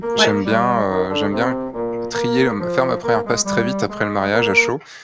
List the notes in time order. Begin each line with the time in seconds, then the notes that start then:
0.01 A#3
0.43 G3
0.89 D#3
1.08 D3
1.31 C3
1.72 A#2
2.12 A#3
2.58 F3
3.02 A#3
3.25 G#3
3.44 G3
3.88 G#3
4.32 A#3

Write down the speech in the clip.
J'aime bien, j'aime bien trier, faire ma première passe très vite après le mariage à chaud.